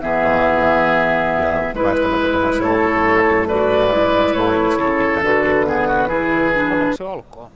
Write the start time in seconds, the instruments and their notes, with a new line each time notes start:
0.00 bassoon E3, clarinet B3, oboe G#4, flute E5
1.73 bassoon G#3, clarinet E4, oboe B4, flute B4
2.59 bassoon A3, oboe A4, flute C#5
3.47 clarinet F#4, oboe B4, flute D5
3.89 bassoon G#3, clarinet E4
4.32 bassoon A3, flute C#5
4.78 bassoon C#3, oboe A4
5.21 bassoon D3, clarinet F#4, flute B4
5.65 clarinet B3, oboe G#4
5.87 oboe F#4
6.07 bassoon E3, clarinet E4, oboe G#4
6.54 clarinet D4